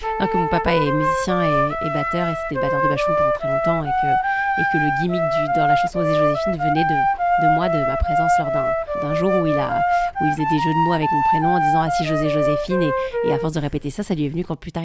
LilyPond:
\new Staff \with { instrumentName = "flute" } { \time 4/4 \tempo 4 = 142 a'4. b'8 c''4 d''4 | e''2 c''4 d''4 | e''4 fis''4 g''2 | e''4 f''4 d''4 e''8 f''8 |
g''4 f''4 e''4 f''4 | e''4 d''2 f''4 | g''8 a''8 ais''4 a''4 g''4 | f''8 dis''8 d''4 c''4 ais'4 | }